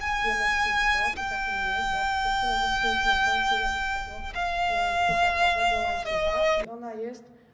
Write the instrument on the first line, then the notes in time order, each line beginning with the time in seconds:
violin
0.00 G#5
1.15 G5
4.34 F5
6.05 D#5